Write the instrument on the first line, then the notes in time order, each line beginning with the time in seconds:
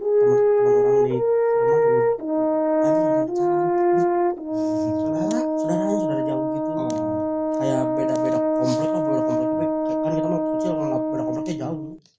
horn
0.00 G#4
1.10 A#4
2.19 D#4
3.27 F4
4.36 D#4